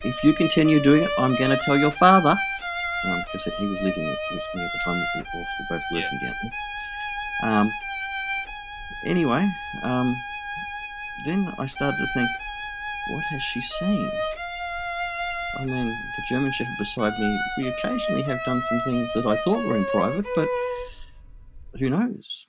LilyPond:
\new Staff \with { instrumentName = "violin" } { \time 4/4 \tempo 4 = 92 dis''4 d''4 dis''8 f''8 g''4 | f''4 dis''2 f''4 | g''2 gis''2 | g''4 gis''2.~ |
gis''2 g''4 gis''4~ | gis''4 dis''4 f''2 | gis''2 fis''4 dis''4 | e''4 dis''4 cis''4 b'4 | }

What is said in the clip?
If you continue doing it, I'm going to tell your father. Because he was living with me at the time. We were also both Yeah. working down there. Um, anyway, um, then I started to think, what has she seen? I mean, the German Shepherd beside me, we occasionally have done some things that I thought were in private, but who knows?